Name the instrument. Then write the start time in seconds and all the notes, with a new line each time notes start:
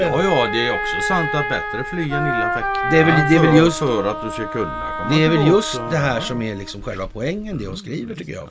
oboe
0.00 G#4
2.09 F4
2.60 G4
3.64 D#4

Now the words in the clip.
Ja, ja, det är också sant att bättre fly än illa fäkta. Det är väl, det är väl just, för att du ska kunna komma Det är väl just och, det här som är liksom själva poängen, det hon skriver tycker jag